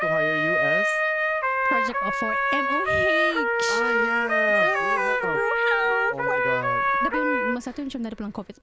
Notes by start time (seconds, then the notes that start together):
0.00 D#5
1.42 C5
1.93 C#5
2.85 D#5
3.35 A#4
4.28 D#5
4.75 C#5
4.97 B4
5.20 A#4
6.18 B4
6.62 C#5
7.11 B4